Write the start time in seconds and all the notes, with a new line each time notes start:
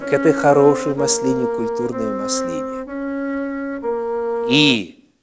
0.00 C#4
0.47 C4
0.96 A#3
1.90 C4
2.86 C#4
3.82 A#3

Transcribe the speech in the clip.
к этой хорошей маслине, культурной маслине. И